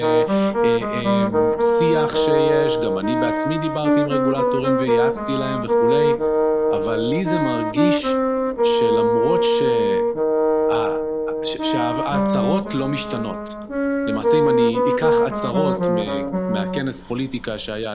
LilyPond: \new Staff \with { instrumentName = "bassoon" } { \time 4/4 \tempo 4 = 114 dis8 g8 ais8 gis8 g8 dis8 ais4 | dis4.~ dis16 dis'4. d'8 c'16~ | c'16 b8 c'8 ais8 gis4 ais4 dis16~ | dis4.~ dis16 dis'4 d'8 c'8.~ |
c'16 ais2. dis8.~ | dis2 dis'4 g4 | gis2 cis'4 ais4 | b8 ais8 gis8 fis8 f8 cis8 fis4 | }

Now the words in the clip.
אה, אה, שיח שיש, גם אני בעצמי דיברתי עם רגולטורים וייעצתי להם וכולי, אבל לי זה מרגיש שלמרות שההצהרות לא משתנות, למעשה אם אני אקח הצהרות מהכנס פוליטיקה שהיה